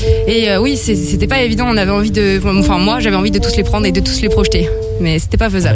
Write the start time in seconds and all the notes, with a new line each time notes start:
0.00 A3
0.83 D3
2.55 D4
3.38 A#3
3.80 C4
4.24 A3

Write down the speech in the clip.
Et euh, oui, c'était pas évident. On avait envie de, enfin moi, j'avais envie de tous les prendre et de tous les projeter, mais c'était pas On faisable.